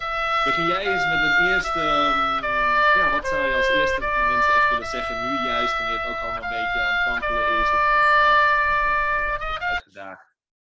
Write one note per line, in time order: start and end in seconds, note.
0.00 0.80 E5
0.84 1.63 F5
1.63 2.41 E5
2.41 3.21 D5
3.23 4.00 C5
4.00 4.80 D5
4.80 6.40 E5
6.41 7.21 F5
7.21 9.39 D5
9.39 9.59 D#5
9.60 9.80 F5